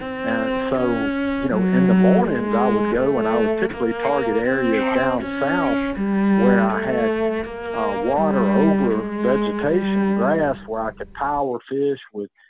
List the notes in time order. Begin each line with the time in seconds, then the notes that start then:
0.00 C4
0.76 C#4
1.51 F#3
2.25 G#3
2.95 A3
3.72 A#3
4.45 C4
5.21 C#4
5.96 G3
6.70 A3
7.44 A#3
8.16 G3
8.93 G#3
9.66 G3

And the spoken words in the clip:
And so, you know, in the mornings I would go and I would typically target areas down south where I had uh, water over vegetation, grass, where I could power fish with